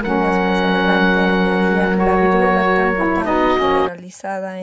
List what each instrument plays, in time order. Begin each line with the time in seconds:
0.00 cello F#3, saxophone C#4, horn A#4, oboe F#5
1.94 saxophone F#4, oboe C#5
2.95 saxophone E4
3.24 cello B3, saxophone D#4, horn F#4, oboe D#5
3.56 cello A#3, saxophone C#4